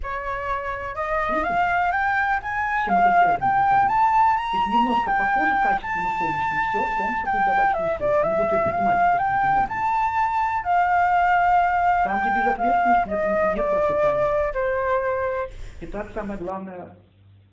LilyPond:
\new Staff \with { instrumentName = "flute" } { \time 4/4 \tempo 4 = 124 cis''2 dis''4 f''4 | g''4 gis''4 f''4 g''4 | a''4 ais''4. g''4. | a''2. g''4 |
e''8 d''8 e''4 f''4 g''4 | a''2 f''2~ | f''4 g''4 f''4 dis''4 | d''2 c''2 | }